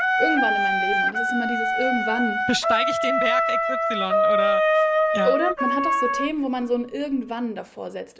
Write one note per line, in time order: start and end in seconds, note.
0.00 0.37 F#5
0.37 1.11 G5
1.13 2.61 F#5
2.62 4.09 E5
4.09 5.57 D#5
5.57 6.31 C#5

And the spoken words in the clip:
irgendwann in meinem Leben. Und es ist immer dieses irgendwann. Besteige ich den Berg XY oder ja. Oder man hat auch so Themen, wo man so ein Irgendwann davor setzt.